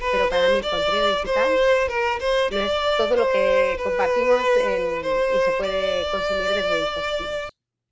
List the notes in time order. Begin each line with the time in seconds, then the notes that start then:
0.00 B4
0.30 C5
0.62 D5
1.25 C5
1.88 A#4
2.19 C5
2.51 D5
3.16 C5
3.77 B4
5.02 C5
5.63 D5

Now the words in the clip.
Pero para mí, contenido digital lo es todo lo que compartimos y se puede consumir desde dispositivos.